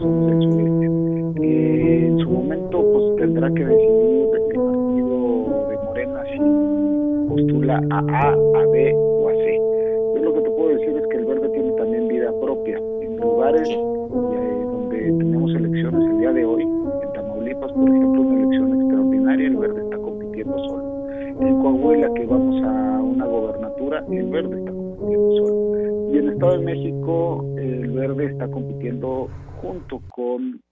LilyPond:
\new Staff \with { instrumentName = "tuba" } { \time 4/4 \tempo 4 = 66 e4. dis8 e8 fis8 gis8 e8 | a4 b4 cis'4 d'4 | d4 a2.~ | a2~ a8 ais4 b8~ |
b8 e4 e'4 cis'4 c'8~ | c'4. gis4 cis'4 c'8 | ais8 c'4 cis'4 fis4 gis8~ | gis4 cis2. | }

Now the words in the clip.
somos del sureste. Eh, en su momento, pues tendrá que decidir el partido de Morena si postula a A, a B o a C yo lo que te puedo decir es que el verde tiene también vida propia. En lugares eh, donde tenemos elecciones el día de hoy, en Tamaulipas, por ejemplo, una elección extraordinaria, el verde está compitiendo solo. En Coahuila, que vamos a una gobernatura, el verde está compitiendo solo. Y en Estado de México, el verde está compitiendo junto con